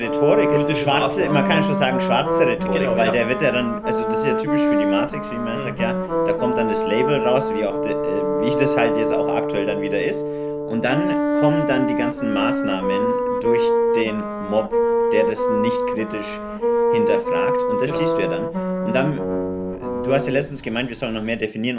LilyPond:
\new Staff \with { instrumentName = "bassoon" } { \time 4/4 \tempo 4 = 94 d2 g4 fis8 e8 | fis4 gis4 a4 d'4 | gis4 fis8 e8 a2 | d1~ |
d4 d'2 cis'4 | b4 ais4 gis4 ais4 | b4 gis4 ais4 b4 | e4 fis4 fis,4 b,4 | }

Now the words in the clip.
Rhetorik. Politische schwarze, man kann ja schon sagen, schwarze Rhetorik, genau, weil ja. der wird ja dann, also das ist ja typisch für die Matrix, wie man mhm. sagt, ja, da kommt dann das Label raus, wie, auch de, äh, wie das halt jetzt auch aktuell dann wieder ist. Und dann kommen dann die ganzen Maßnahmen durch den Mob, der das nicht kritisch hinterfragt. Und das genau. siehst du ja dann. Und dann, du hast ja letztens gemeint, wir sollen noch mehr definieren.